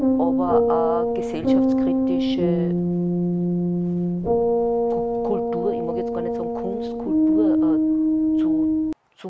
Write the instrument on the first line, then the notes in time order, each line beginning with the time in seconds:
tuba
0.00 C4
0.49 A#3
1.44 C4
2.36 F3
4.25 A#3
7.05 D#4